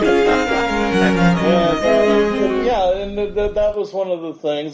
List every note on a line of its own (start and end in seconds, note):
0.00 0.26 C#4
0.00 0.25 F4
0.00 0.45 G#4
0.00 0.91 F5
0.25 0.47 C4
0.25 0.46 D#4
0.45 0.69 A#3
0.45 1.80 C#4
0.45 1.79 A#4
0.69 0.91 G#3
0.91 1.14 F#3
0.91 1.14 F#5
1.14 1.37 F3
1.14 1.35 F5
1.35 1.61 F#3
1.35 2.69 D#5
1.62 1.80 D#3
1.80 2.69 G#3
1.80 2.05 C4
1.80 2.48 G#4
2.05 2.27 C#4
2.30 2.74 C4
2.48 2.70 F#4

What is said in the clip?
Absolutely. And, uh, and yeah, and th- th- that was one of the things.